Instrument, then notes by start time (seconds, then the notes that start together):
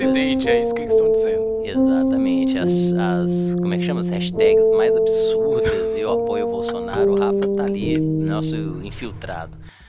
tuba
0.00 C4
0.44 A#3
0.87 A3
1.74 C4
2.60 F3
4.35 A3
6.06 A#3
6.93 G3
7.82 D#3